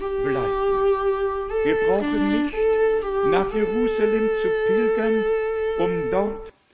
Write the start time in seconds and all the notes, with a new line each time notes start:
0.00 G4
1.49 A4
2.00 D4
2.52 A4
3.02 G4
3.50 A4